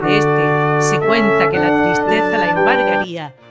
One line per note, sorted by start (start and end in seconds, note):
0.00 1.02 D3
0.00 1.02 F#4
0.00 2.52 A4
0.00 1.00 D5
1.00 1.53 A3
1.00 1.54 C#4
1.00 1.51 E5
1.52 3.04 D4
1.52 2.05 D4
1.52 2.03 F#5
2.05 2.56 F#3
2.05 2.55 A5
2.52 3.04 G3
2.52 3.03 B4
2.52 3.04 G5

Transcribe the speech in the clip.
de este se cuenta que la tristeza la embargaría